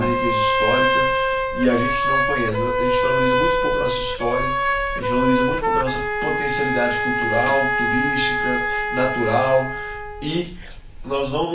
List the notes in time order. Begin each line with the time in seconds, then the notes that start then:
0.00 C5
1.68 C#5
2.53 B4
4.18 C#5
5.02 B4
5.61 A4
5.86 G#4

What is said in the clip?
é. riqueza histórica e a gente não conhece. A gente valoriza muito pouco a nossa história, a gente valoriza muito pouco a nossa potencialidade cultural, turística, natural e nós não